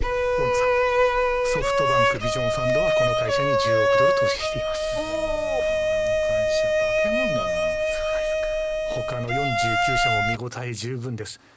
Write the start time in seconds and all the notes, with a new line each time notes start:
0.02 B4
1.61 C#5
2.20 D#5
3.28 C#5
4.39 D#5
9.27 F5